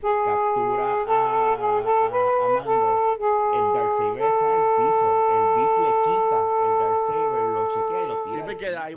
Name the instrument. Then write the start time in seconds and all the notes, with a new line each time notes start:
saxophone
0.02 G#4
1.06 A4
1.56 G#4
1.83 A4
2.10 B4
2.65 A4
3.17 G#4
4.17 A4